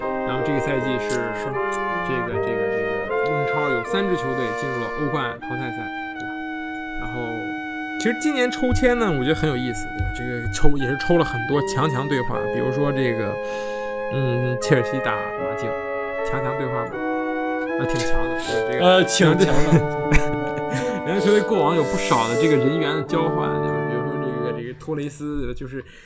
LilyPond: <<
  \new Staff \with { instrumentName = "trumpet" } { \time 4/4 \tempo 4 = 78 c''2 d''4 dis''4 | f''4 d''2 g''4 | fis''1~ | fis''2 g''4 ais''4 |
gis''2. dis''4 | e''2 fis''4 gis''4 | g''4 fis''2. | e''2 d''2 | }
  \new Staff \with { instrumentName = "horn" } { \time 4/4 g'4 gis'2 ais'4 | c''4 ais'2.~ | ais'1~ | ais'1 |
c''1 | cis''2 b'2 | cis''4 a'2 b'4~ | b'4 a'8 g'8 fis'2 | }
  \new Staff \with { instrumentName = "trombone" } { \time 4/4 dis'2 f'4 ais4 | f'2. dis'4~ | dis'1~ | dis'1~ |
dis'2. gis'4~ | gis'4 a'4 fis'4 e'4~ | e'4 d'2.~ | d'4 cis'4 a2 | }
  \new Staff \with { instrumentName = "tuba" } { \time 4/4 c'8 ais8 gis4 g8 f8 g4 | a4 ais2 dis'4~ | dis'1~ | dis'2. g4 |
gis1 | cis'2 dis'4 e'4 | a4 d4 d'8 cis'8 b8 a8 | g4 a4 d2 | }
>>